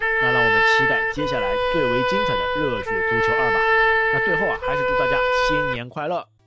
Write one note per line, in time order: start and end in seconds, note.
0.00 1.14 A4
1.17 2.85 B4
2.85 4.58 A4
4.62 5.76 B4